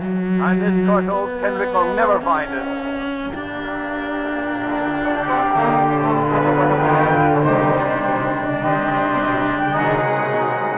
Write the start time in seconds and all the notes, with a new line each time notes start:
0.00 F#3
1.11 B3
2.21 C#4
3.34 D4
5.55 D3
7.76 D4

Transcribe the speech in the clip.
On this course, old Kendrick will never find us.